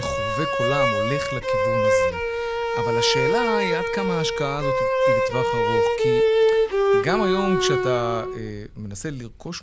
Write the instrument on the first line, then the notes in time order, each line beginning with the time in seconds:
violin
0.00 C#5
1.42 C5
2.11 A#4
4.60 C5
5.29 A#4
5.98 A4
6.71 G4
7.06 F#4